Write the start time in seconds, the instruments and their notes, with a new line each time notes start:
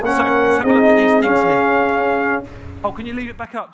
0.00 tuba A#3, trombone C#4, horn A#4, trumpet F#5
0.62 tuba C4, trombone D#4, horn G#4, trumpet D#5
1.21 trombone C#4, tuba C#4, trumpet F5